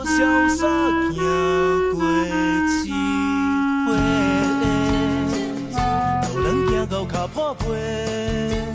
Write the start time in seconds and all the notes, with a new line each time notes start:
0.03 D#4
0.56 E4
1.15 F#4
1.96 E4
2.27 D#4
2.87 C#4
5.71 B3
6.32 F#4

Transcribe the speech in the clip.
潇洒行过一回，路人行到脚破皮，